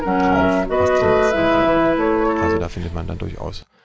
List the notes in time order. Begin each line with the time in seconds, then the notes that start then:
0.00 F#3 C#4 A#4 F#5
0.33 E5
0.66 B3 F#4 B4 D#5
0.99 A3
1.30 G#3 E4 E5
1.64 E3
1.96 A3 C#5
2.27 A4